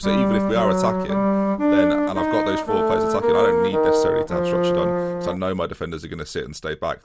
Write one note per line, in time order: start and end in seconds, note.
0.02 0.54 G3
0.54 1.07 F#3
1.07 1.58 G3
1.58 2.11 D4
2.15 2.66 D#4
2.66 3.20 A3
3.20 3.70 A#3
3.70 4.24 D#3
4.29 5.36 F3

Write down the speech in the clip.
So even if we are attacking, then and I've got those four players attacking, I don't need necessarily to have structured on because I know my defenders are going to sit and stay back.